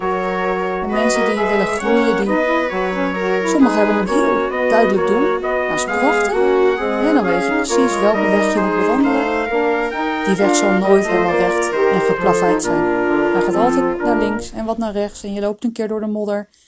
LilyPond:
<<
  \new Staff \with { instrumentName = "trumpet" } { \time 4/4 \tempo 4 = 133 cis''2 dis''4 e''4 | fis''4 dis''4 cis''2 | b'4 cis''4 dis''4 cis''4 | dis''4 f''4 fis''2 |
f''4 cis''4 dis''4 c''4 | f''2 g''4 f''4 | dis''4 d''4 c''2 | ais'2 a'4 ais'4 | }
  \new Staff \with { instrumentName = "viola" } { \time 4/4 ais'2 b'2 | cis''4 b'2 ais'4 | gis'4 fis'2.~ | fis'4 gis'4 fis'4 gis'4~ |
gis'4 ais'2 gis'4 | c''4 ais'2.~ | ais'8 c''4 ais'4. a'4 | f'1 | }
  \new Staff \with { instrumentName = "saxophone" } { \time 4/4 fis'2. gis'4 | cis'4 dis'8 e'8 fis'8 cis'8 fis'8 e'8 | dis'4 cis'4 b4 fis4 | b2 cis'4 gis4 |
cis'8 dis'8 f'4 dis'2~ | dis'4 d'4 dis'4 f'4 | g'8 f'4. g'4 f'8 dis'8 | d'2 c'4 d'4 | }
  \new Staff \with { instrumentName = "bassoon" } { \time 4/4 fis2 b8 ais8 gis4 | ais4 b4 fis2 | gis4 ais4 b4 ais4 | b4 gis4 ais4 c'4 |
cis'4 ais8 gis8 g4 gis4 | a4 ais4 dis'4 d'4 | g8 a8 ais4 dis4 f4 | ais,4 d8 dis8 f4 ais,4 | }
>>